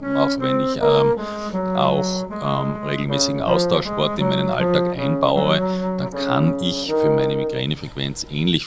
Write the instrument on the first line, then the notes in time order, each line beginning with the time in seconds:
bassoon
0.00 C#4
0.38 C4
0.79 A#3
1.16 G#3
1.52 F#3
2.29 G#3
3.07 C#3
3.45 F3
3.84 G#3
4.18 F#3
4.58 F3
4.95 C#3
5.34 F#3
6.11 C#3
6.87 D#3